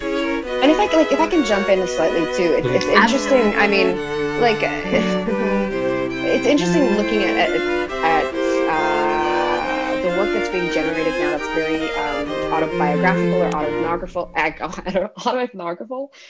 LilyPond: <<
  \new Staff \with { instrumentName = "violin" } { \time 4/4 \tempo 4 = 137 cis''4 dis''4 e''4 fis''4 | dis''2 b'4 e''4~ | e''4 fis''2 d''4 | b'4 c''4 g''4 a''4 |
g''4 f''4 e''4 c''4 | f''8. g''2~ g''16 f''4 | g''4 gis''4 g''4 f''4 | dis''4 c''2 ais'4 | }
  \new Staff \with { instrumentName = "violin" } { \time 4/4 gis'8 ais'8 b'2 cis''4 | b'2 fis'4 b'4 | a'1 | g'2 c''2~ |
c''4. b'8 c''4 g'4 | c''4 d''4 c''4. ais'8~ | ais'4 c''4 ais'8 dis''4 d''8 | c''8 ais'4 a'16 g'16 a'4 f'4 | }
  \new Staff \with { instrumentName = "viola" } { \time 4/4 e'4 fis'4 gis'4 fis'4~ | fis'2 d'2 | cis'4 d'2.~ | d'4 e'2 f'4 |
e'4 f'4 g'4 e'4 | f'2 dis'4 f'4 | dis'4. f'8 g'16 gis'16 ais'4 gis'8 | g'4 f'8 c'8 f'8 dis'8 d'4 | }
  \new Staff \with { instrumentName = "cello" } { \time 4/4 cis'4 b4 ais8 gis8 ais4 | b2~ b8 a8 gis4 | a4 d2 fis4 | g4 c2 f8 g8 |
a4 d'4 c'4 ais4 | a4 b4 c'4 d'4 | dis'8 cis'8 c'8 d'8 dis'4 ais4 | dis4 f2 ais,4 | }
>>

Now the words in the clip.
And if I can, like, if I can jump in slightly too, it's, it's Please. interesting. I mean, like, it's interesting looking at at, at uh, the work that's being generated now. That's very um, autobiographical or autoethnographical, autoethnographical.